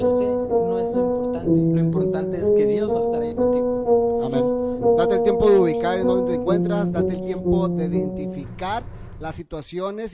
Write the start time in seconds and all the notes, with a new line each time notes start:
0.00 B3
0.50 A#3
0.93 B3
1.45 E3
1.94 F#3
2.40 G#3
2.87 A#3
3.37 B3
3.85 A#3
4.32 B3
4.82 A#3
6.01 B3
6.46 F3
6.96 F#3
7.44 F3
7.92 F#3